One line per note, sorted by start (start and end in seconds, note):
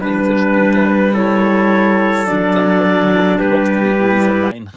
0.00 2.25 G3
0.00 1.12 D4
0.00 1.13 B4
0.00 1.15 B4
1.12 2.25 E4
1.12 3.38 A4
1.12 2.25 C#5
2.25 3.38 F#3
2.25 3.95 D4
2.25 3.38 D5
3.38 4.51 G3
3.38 4.51 G4
3.38 4.51 B4
3.98 4.51 E4